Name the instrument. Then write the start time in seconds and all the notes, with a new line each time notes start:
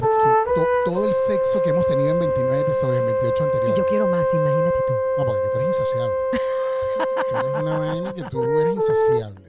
horn
0.01 A4
0.46 B4
0.94 C5
8.34 A#4
8.76 A4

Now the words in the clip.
que to- todo el sexo que hemos tenido en 29 episodios, en 28 Y anteriores. yo quiero más, imagínate tú. No, porque que tú eres insaciable. tú eres una vaina que tú eres insaciable,